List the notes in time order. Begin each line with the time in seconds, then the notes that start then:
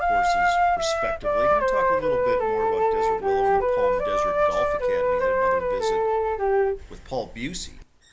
0.00 F5
0.77 E5
1.23 D5
1.60 C5
2.00 B4
2.39 A4
3.21 G4
3.60 B4
3.99 D5
4.79 B4
5.20 C5
5.59 B4
5.79 A4
6.38 G4